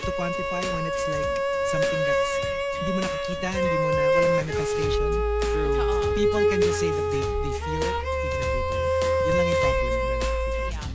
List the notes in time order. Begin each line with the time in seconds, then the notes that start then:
0.00 C#5
3.53 C5
4.48 G#4
7.60 A#4
8.03 C5